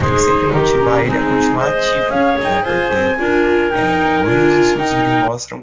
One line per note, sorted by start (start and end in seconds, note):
0.00 0.51 G#3
0.00 0.79 D#4
0.00 0.52 G#4
0.00 0.51 C5
0.51 1.05 D#3
0.51 1.05 G4
0.51 1.04 A#4
0.79 1.04 C#4
1.04 2.09 G#3
1.04 1.57 C4
1.04 1.58 D#4
1.04 1.58 G#4
1.58 3.18 G#4
1.58 2.11 C5
1.58 2.10 D#5
2.09 2.36 C#4
2.09 2.63 C#5
2.09 2.37 F5
2.41 2.64 D#4
2.41 2.64 G5
2.63 2.91 F4
2.63 3.16 C5
2.63 3.70 G#5
2.92 3.18 C4
3.18 3.72 D4
3.18 3.71 F4
3.18 5.28 A#4
3.70 4.25 D#4
3.70 4.26 D#4
3.70 4.22 G5
4.22 4.78 D4
4.22 4.77 F4
4.22 4.76 G#5
4.77 5.28 D#4
4.77 5.28 G5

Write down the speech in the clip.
tem que sempre motivar ele a continuar ativo, né? Porque é, hoje os estudos eles mostram